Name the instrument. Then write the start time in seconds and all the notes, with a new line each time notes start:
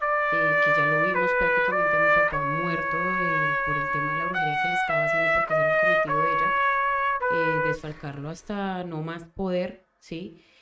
trumpet
0.00 D5
1.14 B4
1.71 D5
2.32 C#5
4.33 F#5
4.89 E5
5.49 D#5
6.08 C#5
7.20 B4